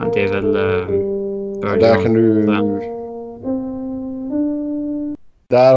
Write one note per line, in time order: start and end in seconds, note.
0.01 0.41 A#3
0.41 0.84 A3
0.86 1.71 G3
1.71 2.55 A3
2.55 3.41 A#3
3.44 4.29 C4
4.30 5.15 D4